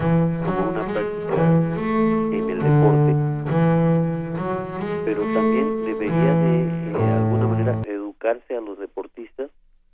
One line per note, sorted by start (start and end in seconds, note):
0.00 0.43 E3
0.45 0.86 F#3
0.86 1.30 G#3
1.35 1.76 E3
1.76 2.61 A3
2.61 3.48 D3
3.49 4.36 E3
4.37 4.79 F#3
4.79 5.21 G#3
5.21 6.08 A3
6.08 6.95 E3
6.97 7.84 A2